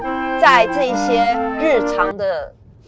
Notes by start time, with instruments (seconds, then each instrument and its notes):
0.00 bassoon C4, clarinet E4, oboe C5, flute G5
0.43 bassoon F3, clarinet F4, flute A5
0.63 clarinet E4, flute G5
0.86 bassoon G3, clarinet D4, oboe A#4, flute F5
1.26 bassoon A3, clarinet C4, oboe A4
1.51 flute D#5
1.70 bassoon A#3, clarinet D4, oboe F4, flute D5
1.94 clarinet D#4, oboe G4